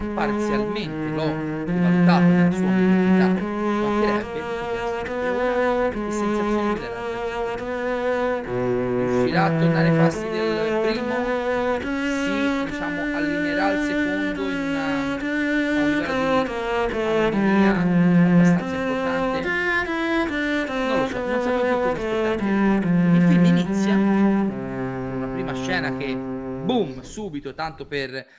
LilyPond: \new Staff \with { instrumentName = "cello" } { \time 4/4 \tempo 4 = 71 gis4 dis4 f4 fis4 | gis4 ais4 b4 gis4 | ais4 b4 b,4 e4 | a4 b4 cis'4 d'4~ |
d'4 cis'4 d'4 c'8 ais8 | a8 g8 f4 c'4 f'8 e'8 | d'8 c'8 b4 a8 g8 f4 | g4 c2. | }